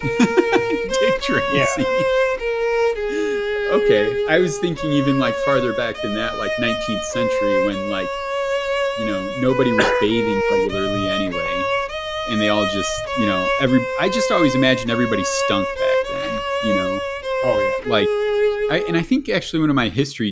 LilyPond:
\new Staff \with { instrumentName = "violin" } { \time 4/4 \tempo 4 = 101 ais'4. c''8 cis''4 c''4 | ais'4 gis'2. | cis''2 dis''2 | c''4 cis''2. |
b'4 ais'4 dis''4 cis''4 | dis''2 cis''4 c''4~ | c''4 cis''4. c''8 cis''4~ | cis''4 c''4 gis'2 | }